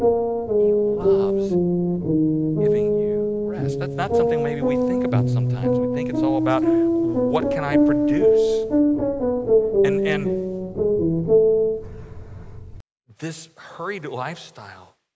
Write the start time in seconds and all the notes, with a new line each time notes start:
0.00 A#3
0.47 G#3
1.02 G3
1.49 F3
2.04 D#3
2.55 G#3
3.58 C#3
4.09 A#3
4.61 B3
5.12 B2
5.62 B3
6.13 D#4
6.62 E4
7.14 B3
7.41 C#4
7.71 D4
8.19 A3
8.70 D4
8.98 C#4
9.20 B3
9.47 A3
9.73 G3
10.23 F#3
10.76 G#3
10.98 E3
11.27 A3